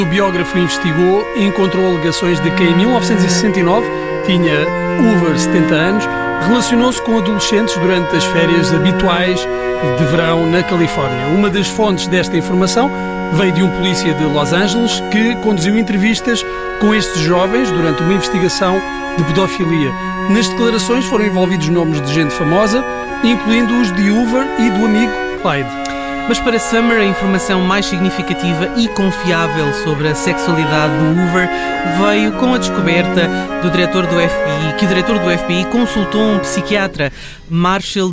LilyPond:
<<
  \new Staff \with { instrumentName = "violin" } { \time 4/4 \tempo 4 = 52 cis''2. c''4~ | c''4 ais'4 cis''2 | dis''4 f''4 fis''2~ | fis''2. gis''4~ |
gis''4 ais''2 gis''4~ | gis''4 fis''4 f''2 | fis''4 gis''4 fis''4 f''4 | dis''8 f''16 fis''16 dis''8 cis''8 dis''4 cis''4 | }
  \new Staff \with { instrumentName = "oboe" } { \time 4/4 gis'4 ais'2. | a'4 f'4 ais'2 | b'2 ais'2~ | ais'2 cis''4 dis''4 |
cis''2. d''4 | cis''4 a'8 b'8 cis''2~ | cis''4 b'4 ais'4 gis'4 | ais'4 gis'2. | }
  \new Staff \with { instrumentName = "cello" } { \time 4/4 f'2 fis'2 | f'8 dis'8 cis'4 f'4 fis'4~ | fis'4 gis'4 cis'2~ | cis'2 fis'2 |
f'4 fis'2. | f'4 fis'4 gis'2 | cis'4 gis'4 cis'8 dis'8 f'8 dis'8 | cis'4. c'16 ais16 c'4 f'4 | }
  \new Staff \with { instrumentName = "cello" } { \time 4/4 cis'4 ais4 fis8 f8 dis4 | f4 ais,4 ais4 fis4 | b4 gis4 fis2~ | fis2 ais4 b4 |
cis'4 fis2 b4 | cis'8 d'4. cis'4 b4 | ais4 gis4 ais8 c'8 cis'4 | fis4 gis2 cis4 | }
>>